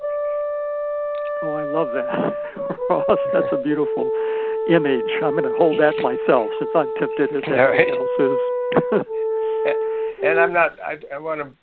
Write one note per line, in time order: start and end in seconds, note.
0.00 2.53 D5
2.55 2.73 C#5
2.77 2.92 B4
2.92 3.64 C#5
3.66 7.62 A4
7.62 9.06 B4
9.06 10.15 A4
10.18 10.54 G4